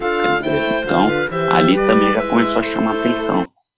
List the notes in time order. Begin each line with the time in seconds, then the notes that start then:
0.00 D4 F4 A4 F5
0.40 A3 E4 C5 G5
0.84 D3 F4 F5
1.07 B4
1.30 E3 G4 C5 E5
1.52 F3
1.71 G3 B4 D5
2.16 G#3 E4 E5
2.60 A3 A4 C5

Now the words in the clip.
quer dizer, então ali também já começou a chamar atenção.